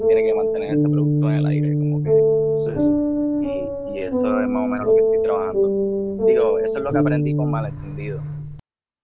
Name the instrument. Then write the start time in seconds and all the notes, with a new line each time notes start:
tuba
0.00 A3
0.67 D3
2.06 A3
2.75 D4
3.43 C#4
4.11 B3
4.84 A3
5.53 G3
6.18 A3
6.90 D3